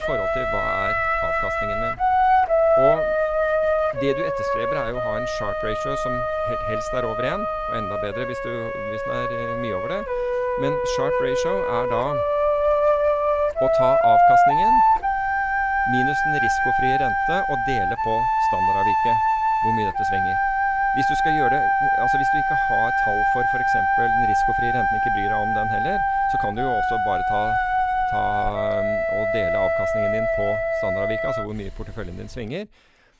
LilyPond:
\new Staff \with { instrumentName = "flute" } { \time 4/4 \tempo 4 = 61 e''2 fis''8 e''8 dis''4 | cis''4 dis''2.~ | dis''16 cis''2 b'4.~ b'16~ | b'16 d''4. e''8 f''8 a''8 g''8.~ |
g''2~ g''16 a''4.~ a''16~ | a''16 g''2.~ g''8.~ | g''2. fis''4~ | fis''4 e''2. | }